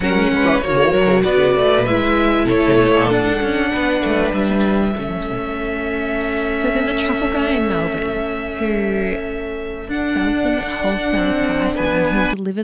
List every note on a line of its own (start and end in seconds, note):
0.00 0.29 F#3
0.00 0.62 C#4
0.00 0.32 A#4
0.00 0.60 F#5
0.30 0.60 G#3
0.30 0.64 B4
0.60 0.92 A#3
0.60 1.87 F#4
0.60 1.22 C#5
0.60 0.90 C#5
0.90 1.23 F#3
0.90 1.21 A#4
1.23 1.54 B3
1.23 2.44 B4
1.23 1.85 D5
1.54 1.85 A3
1.85 2.48 G#3
1.85 3.09 E4
1.85 2.47 E5
2.44 3.10 A3
2.44 3.68 A4
2.44 3.09 C#5
3.09 4.95 D4
3.09 3.40 D4
3.09 4.32 F#5
3.41 3.72 C#4
3.72 4.01 B3
3.72 4.96 B4
4.01 4.32 A3
4.32 4.94 G3
4.32 9.89 E5
4.95 9.87 A3
4.95 9.90 C#4
4.95 11.75 A4
9.87 11.11 D4
9.87 12.34 D4
9.87 11.75 F#5
11.16 11.75 C4
11.75 12.34 B3
11.75 12.34 B4
11.75 12.34 G#5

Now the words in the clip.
then you've got more courses and you can um, do lots of different things with it. So there's a truffle guy in Melbourne who sells them at wholesale prices and he'll deliver